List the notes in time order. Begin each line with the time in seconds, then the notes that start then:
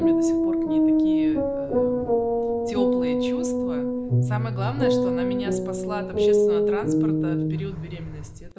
0.00 E4
0.65 D#4
1.34 C#4
1.71 B3
2.06 A#3
2.74 B3
4.10 B2
4.79 B3
5.44 F#3
6.13 G#3
6.83 D#3